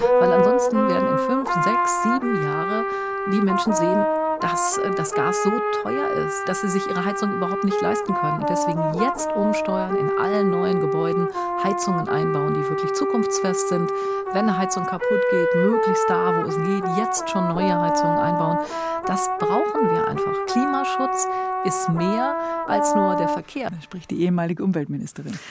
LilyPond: \new Staff \with { instrumentName = "trombone" } { \time 4/4 \tempo 4 = 82 b4 c'4 f'4 g'4~ | g'8. f'16 dis'4 f'8 g'8 gis'4 | g'2~ g'8 gis'8 f'8 d'8 | dis'16 f'16 dis'4 g'2 f'8~ |
f'8 g'2. fis'8~ | fis'8 b'4 a'4 g'8 fis'8 e'8 | d'4. e'8 fis'8 gis'8 a'8 g'8 | fis'2 e'4 d'4 | }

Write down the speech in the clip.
weil ansonsten werden in fünf, sechs, sieben Jahre die Menschen sehen, dass äh, das Gas so teuer ist, dass sie sich ihre Heizung überhaupt nicht leisten können. Und deswegen jetzt umsteuern, in allen neuen Gebäuden Heizungen einbauen, die wirklich zukunftsfest sind. Wenn eine Heizung kaputt geht, möglichst da, wo es geht, jetzt schon neue Heizungen einbauen. Das brauchen wir einfach. Klimaschutz ist mehr als nur der Verkehr. Da spricht die ehemalige Umweltministerin.